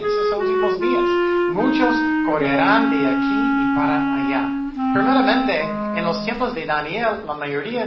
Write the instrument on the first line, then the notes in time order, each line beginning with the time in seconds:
clarinet
0.00 G#4
0.37 F#4
0.78 F4
1.55 D#4
2.40 C#4
4.74 C4
5.56 G#3